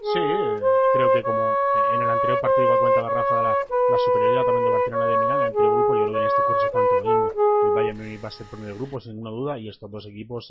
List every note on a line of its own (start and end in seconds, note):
0.00 0.60 G#4
0.60 1.21 C5
1.21 2.42 C#5
2.42 3.03 C5
3.04 3.65 C#5
3.69 4.90 B4
4.90 5.50 C#5
5.50 6.10 G#4
6.10 6.71 C#5
6.71 7.01 B4
7.01 7.32 A4
7.33 7.94 G#4